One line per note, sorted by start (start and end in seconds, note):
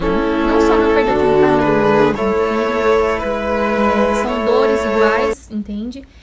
0.00 1.10 A3
0.00 1.06 C#4
0.00 1.06 E4
0.00 1.59 A4
1.06 2.16 D3
1.06 2.13 D4
1.06 1.59 F#4
1.59 2.15 G#4
1.59 2.13 B4
2.15 3.23 A3
2.15 5.33 E4
2.15 3.21 A4
2.15 3.19 C#5
3.19 4.27 G#3
3.19 4.26 B4
3.19 4.28 B4
4.27 5.33 A3
4.27 5.33 A4
4.27 5.33 C#5